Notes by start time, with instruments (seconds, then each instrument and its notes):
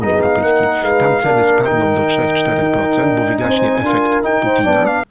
0.00 tuba B3, trombone D#4, horn G#4, trumpet D#5
0.21 trumpet F5
0.41 tuba A#3, horn A#4, trumpet F#5
0.82 tuba G#3, horn B4, trumpet F5
1.22 tuba A#3, trombone D4, horn A#4
1.64 tuba D#3, trombone D#4, trumpet G5
2.58 tuba D#4
3.00 tuba D4
3.38 tuba C4, horn C5, trumpet G#5
3.81 tuba D4, trombone F4, horn A#4
4.23 trombone D#4, tuba D#4, trumpet G5
4.44 horn C5
4.63 tuba B3, trombone D4, horn D5
4.85 trumpet F5